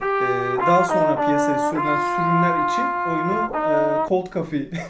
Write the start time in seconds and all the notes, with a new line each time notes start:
0.00 G4
0.60 F4
0.89 D#4
1.16 D4
1.75 F4
3.54 D#4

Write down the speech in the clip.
e, daha sonra piyasaya sürülen sürümler için oyunu e, cold coffee